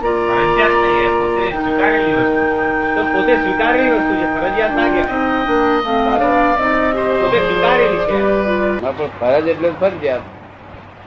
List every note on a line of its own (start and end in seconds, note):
0.00 1.50 A#3
0.00 1.51 F4
0.00 1.52 D5
0.00 1.49 A#5
1.49 3.56 D#3
1.49 4.70 D#4
1.49 5.06 A#4
1.49 5.81 G5
3.56 4.68 D#4
4.68 5.06 D4
4.68 5.08 F4
5.06 5.46 C4
5.06 5.43 D#4
5.06 6.19 D#5
5.43 5.83 A#3
5.43 5.81 D4
5.83 6.20 A3
5.83 6.17 C4
5.83 6.56 F5
6.17 6.56 B3
6.17 6.54 D4
6.17 6.94 D5
6.56 7.31 C4
6.56 6.92 D#4
6.56 7.31 D#5
6.92 7.30 G4
6.92 8.08 C5
7.33 8.08 F3
7.33 8.07 G#4
7.33 8.79 D5
8.07 8.79 G3
8.07 8.45 G4
8.07 8.79 B4
8.45 8.79 F4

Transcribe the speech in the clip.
ફરજિયાત નહીં એ પોતે સ્વીકારેલી વસ્તુ છે. તો પોતે સ્વીકારેલી વસ્તુ છે ફરજિયાત ના કહેવાય. તારે? પોતે સ્વીકારેલી છે એમ. ના પણ ફરજ એટલે ફરજિયાત.